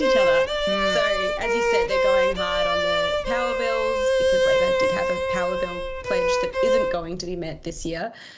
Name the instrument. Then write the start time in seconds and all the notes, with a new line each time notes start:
violin
0.00 C5
0.46 D5
1.41 A#4
1.88 C5
2.36 D5
3.24 C5
6.03 B4
6.53 C5